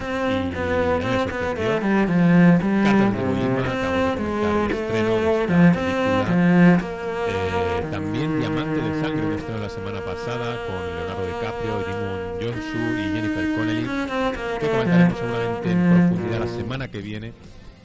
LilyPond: \new Staff \with { instrumentName = "cello" } { \time 4/4 \tempo 4 = 115 c'4 b4 c'8 b8 a8 g8 | f4 g4 c4 c'4 | gis4 a4. f8 c'4 | f4 ais2 dis4~ |
dis2 ais2~ | ais1 | dis'2~ dis'8 cis'8 c'8 ais8 | a8 f8 ais4 f4 ais,4 | }